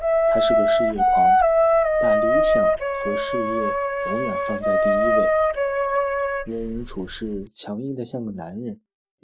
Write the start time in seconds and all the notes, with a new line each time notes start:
0.00 E5
0.96 F#5
1.41 E5
1.84 D#5
2.79 C#5
4.61 D#5
5.55 C#5